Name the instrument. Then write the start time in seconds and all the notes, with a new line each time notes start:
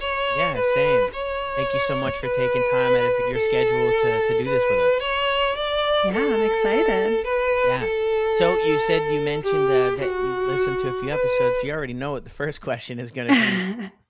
violin
0.00 C#5
0.54 B4
1.13 C#5
2.22 B4
3.33 A4
4.44 B4
5.00 C#5
5.56 D5
6.13 A4
7.23 B4
7.79 A4
9.42 G4
10.00 F#4
11.11 B4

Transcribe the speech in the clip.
Yeah, same. Thank you so much for taking time out of your schedule to to do this with us. Yeah, I'm excited. Yeah. So you said you mentioned uh, that you've listened to a few episodes. So you already know what the first question is going to